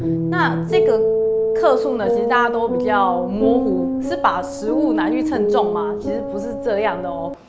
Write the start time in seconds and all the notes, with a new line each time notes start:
0.00 E3
0.68 A3
2.02 A#3
2.68 B3
3.39 C4
4.03 C#4
4.66 D#4
5.33 G#3
6.03 C#4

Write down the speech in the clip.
那这个克数呢，其实大家都比较模糊，是把食物拿去称重吗？其实不是这样的哦。